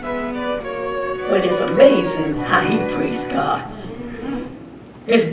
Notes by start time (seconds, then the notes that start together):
0.00 G#3 B3 B4 E5
0.34 D5
0.60 A#3 F#4 C#5
1.16 B3 D5
1.49 B4
1.74 F#3 C#5
2.04 A#4
2.19 E4
2.34 B2 D4 F#4 B4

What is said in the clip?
But it's amazing how he praised God. His